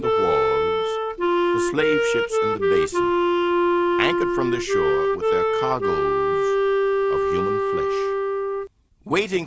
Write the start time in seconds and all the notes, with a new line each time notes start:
0.00 A4
1.17 F4
1.75 A#4
2.29 A4
2.59 G4
2.92 F4
4.66 G4
5.18 A4
5.79 G4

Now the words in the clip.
the wharves the slave ships in the basin, anchored from the shore with their cargoes of human flesh waiting